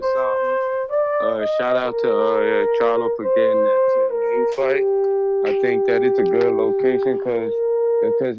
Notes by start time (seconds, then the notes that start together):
0.00 C5
0.89 D5
1.38 D#5
1.84 A#4
3.21 C5
4.10 A#4
4.58 G4
7.34 A#4